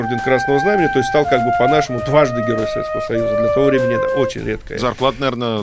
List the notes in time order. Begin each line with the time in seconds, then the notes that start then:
0.00 G5
1.23 F5
1.86 D#5
3.12 D5
3.72 C5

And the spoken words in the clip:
орден Красного Знамени, то есть стал как бы по-нашему дважды Герой Советского Союза. Для того времени это очень редкое. Зарплата, наверное,